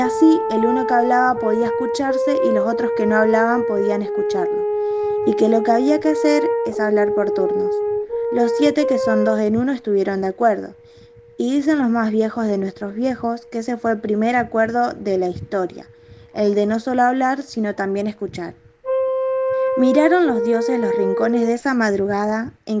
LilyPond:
\new Staff \with { instrumentName = "horn" } { \time 4/4 \tempo 4 = 89 a'2 ais'4 c''4 | ais'2 gis'2~ | gis'4 ais'4 gis'2 | ais'4 c''4 ais'2~ |
ais'1~ | ais'1~ | ais'1 | c''2 ais'2 | }